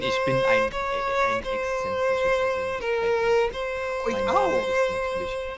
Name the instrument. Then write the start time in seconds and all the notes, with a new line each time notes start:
violin
0.00 C5
0.71 C#5
1.43 C5
2.80 A#4
3.52 C5